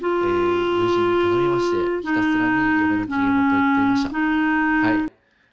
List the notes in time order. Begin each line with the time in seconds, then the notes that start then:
0.00 F4
2.03 D#4
3.07 C#4
4.10 D#4